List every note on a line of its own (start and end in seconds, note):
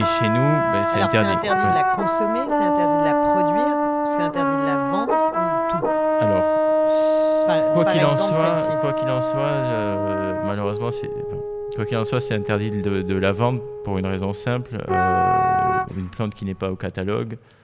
0.00 1.47 E4
1.49 1.98 F#4
1.98 2.47 E4
2.47 4.33 D4
4.33 5.07 C#4
5.09 5.33 D#4
5.33 5.82 E4
5.85 10.54 D#4
10.54 14.88 G#4
14.88 15.87 F#4